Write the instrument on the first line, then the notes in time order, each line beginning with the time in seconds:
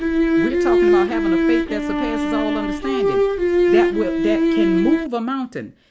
viola
0.00 E4
0.51 F4
1.10 E4
1.67 D4
2.81 G4
3.37 F4
3.93 E4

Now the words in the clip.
we're talking about having a faith that surpasses all understanding, that will that can move a mountain.